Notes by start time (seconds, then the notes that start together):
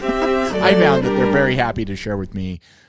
0.00 C4 G4 E5
0.51 F#3 A3 A4 D5
0.90 C5
1.01 G3 D4 G4 A#4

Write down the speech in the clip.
right. I found that they're very happy to share with me